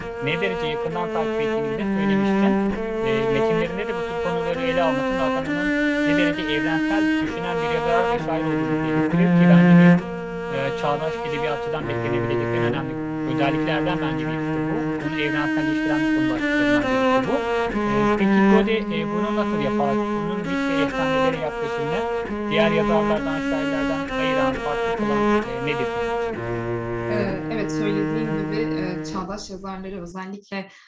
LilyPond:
\new Staff \with { instrumentName = "cello" } { \time 4/4 \tempo 4 = 66 ais4 a4 g4 a4 | ais4 c'4 d'4 dis'4 | ais4 dis4 f4 ais4~ | ais4 ais,4 dis2~ |
dis8 dis'4. d'8 c'8 ais8 gis8 | g8 gis2 cis'8 c'8 ais8~ | ais8 gis4 cis'4 c'8 ais8 gis8 | ais4 ais,4 dis2 | }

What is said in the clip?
ne derece yakından takip ettiğini bir de söylemiştin. E, metinlerinde de bu tür konuları ele almasın zaten onun ne derece evrensel düşünen bir yazar ve şair olduğunu bir de gösteriyor ki bence bir e, çağdaş edebiyatçıdan beklenebilecek en önemli özelliklerden bence birisi bu. Onu evrenselleştiren konu başlıklarından birisi bu. E, peki Gode e, bunu nasıl yapar? Onun mit ve efsanelere yaklaşımını diğer yazarlardan, şairlerden ayıran, farklı kılan e, nedir senin için? Ee, evet söylediğin gibi e, çağdaş yazarları özellikle